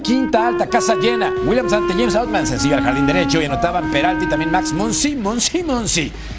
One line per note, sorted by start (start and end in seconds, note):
0.00 0.31 D#4
0.32 0.64 F4
0.67 1.58 F#4
1.58 2.20 F4
2.20 2.52 D#4
2.53 3.45 C#4
3.45 3.76 A#3
3.77 5.02 D#4